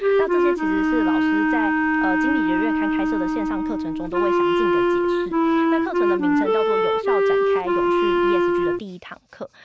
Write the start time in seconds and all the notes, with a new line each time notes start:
0.00 G4
0.26 F4
0.56 D#4
4.11 F4
5.28 E4
5.91 F4
6.18 D4
6.44 A4
7.03 G4
7.64 F4